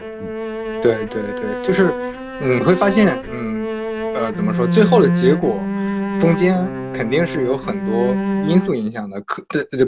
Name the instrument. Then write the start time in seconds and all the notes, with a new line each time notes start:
cello
0.00 A3
1.07 B3
2.14 C4
3.25 A3
4.33 F3
5.43 G3
6.55 C3
7.62 G3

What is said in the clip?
嗯，对对对，就是你会发现，嗯，呃，怎么说，最后的结果中间。肯定是有很多因素影响的，可的，